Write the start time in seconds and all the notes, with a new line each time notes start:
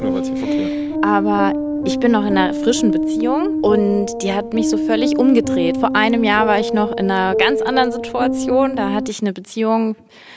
0.00 C4
0.45 D4
0.89 D#4
1.36 D4
1.82 C4
2.29 D4
2.74 D#4
3.68 A#3
4.54 D#4
4.98 D4
5.43 C4
6.37 A#3
7.30 A3
7.71 A#3
8.18 C4